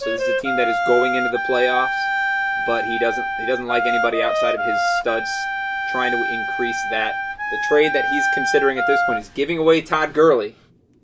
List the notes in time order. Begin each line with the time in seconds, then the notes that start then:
0.00 C#5
0.18 C5
0.44 F5
1.33 G5
3.67 F5
4.11 D#5
4.56 F5
5.05 G5
7.37 G#5
7.82 G5
8.75 F5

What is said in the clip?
So this is a team that is going into the playoffs, but he doesn't he doesn't like anybody outside of his studs trying to increase that. The trade that he's considering at this point is giving away Todd Gurley